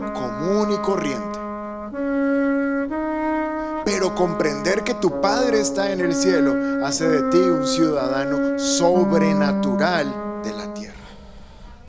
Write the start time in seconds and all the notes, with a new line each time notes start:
0.00 G#3
1.91 C#4
2.89 D#4
3.87 G#3
5.07 C#3
5.97 C#4
6.99 C4
7.94 C#4
8.91 G3
9.87 G#3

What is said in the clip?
común y corriente. Pero comprender que tu Padre está en el cielo hace de ti un ciudadano sobrenatural de la tierra.